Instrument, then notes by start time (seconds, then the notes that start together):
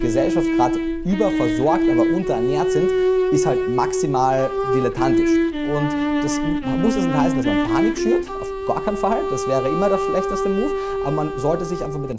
viola
0.00 E4
1.12 D#4
1.67 E4
2.21 F#4
4.37 G4
4.97 E4
5.52 D4
6.62 C4
7.44 D4
7.66 E4
7.97 F4
8.27 G4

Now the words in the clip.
Gesellschaft gerade überversorgt, aber unterernährt sind, ist halt maximal dilettantisch. Und das muss es nicht heißen, dass man Panik schürt, auf gar keinen Fall. Das wäre immer der schlechteste Move. Aber man sollte sich einfach mit den